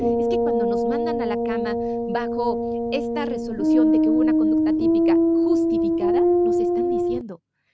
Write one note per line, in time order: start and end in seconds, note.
0.00 3.57 A#3
3.57 4.77 D#4
4.79 5.98 E4
5.98 7.18 F4